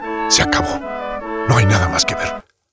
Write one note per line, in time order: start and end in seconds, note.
0.00 0.41 A3
0.00 0.41 E4
0.00 0.42 C#5
0.00 0.38 A5
0.38 0.81 D4
0.38 0.61 D4
0.38 0.79 A4
0.38 0.78 F#5
0.63 0.82 C#4
0.79 1.22 G#3
0.79 1.21 B3
0.79 1.19 B4
0.79 0.99 E5
0.99 1.19 D5
1.19 1.61 A3
1.19 1.58 E4
1.19 2.00 A4
1.19 1.59 C#5
1.58 2.01 F#3
1.58 1.78 D4
1.58 1.79 D5
1.80 1.99 C#4
1.80 1.99 F#5
1.99 2.41 G#3
1.99 2.39 B3
1.99 2.40 B4
1.99 2.39 E5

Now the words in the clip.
Se acabó. No hay nada más que ver.